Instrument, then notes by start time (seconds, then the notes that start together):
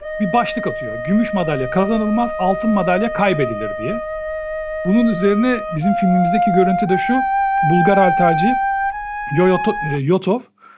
flute
0.00 D#5
5.79 F5
6.84 G5
8.91 G#5